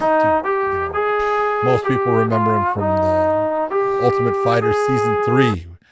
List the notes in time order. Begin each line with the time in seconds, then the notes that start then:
0.00 D#4
0.44 G4
0.93 G#4
1.83 G4
2.30 F4
2.79 D#4
3.70 G4
4.61 G#4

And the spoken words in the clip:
dude. You know, most people remember him from the Ultimate Fighter season three,